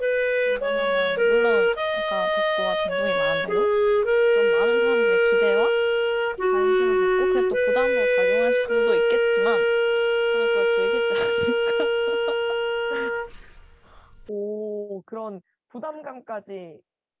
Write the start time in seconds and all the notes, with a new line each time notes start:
0.00 B4
0.60 C#5
1.17 A#4
1.75 D#5
2.89 C#5
3.47 G#4
4.04 A#4
6.38 F#4
7.52 B4
8.67 A#4